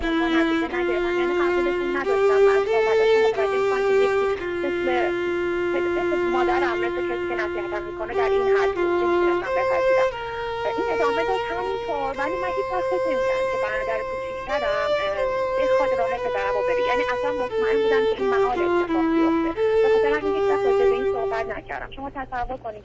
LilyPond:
\new Staff \with { instrumentName = "violin" } { \time 4/4 \tempo 4 = 89 e'4 f'2 g'4 | a'4 g'4. f'4.~ | f'1 | g'4 f'4 c''4 ais'4~ |
ais'2 c''2~ | c''4. d''4 c''4. | b'2 a'4 g'8 f'8 | e'4 a'4 g'2 | }